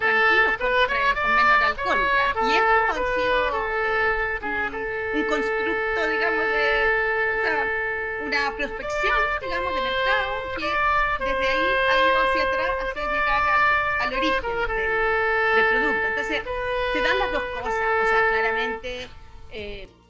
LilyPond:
\new Staff \with { instrumentName = "oboe" } { \time 4/4 \tempo 4 = 102 a'4 b'8 cis''8 d''4 cis''4 | a'4 b'4 a'4. gis'8 | a'1~ | a'2. d''4 |
c''2 d''4 c''4~ | c''2 d''2 | c''8 ais'8 a'2. | b'2 a'2 | }